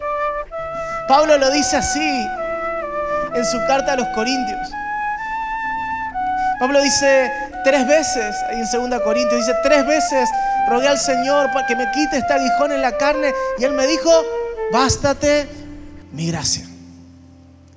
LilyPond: \new Staff \with { instrumentName = "flute" } { \time 4/4 \tempo 4 = 128 d''4 e''2 fis''4~ | fis''4 e''4 d''4 e''4 | fis''2 gis''4 a''4~ | a''4 fis''4 gis''2 |
fis''2. d''4 | e''4 f''8 a''8 g''4 e''8 f''8 | g''2 f''4 e''8 d''8 | c''4 d''8 c''8 ais'4 a'4 | }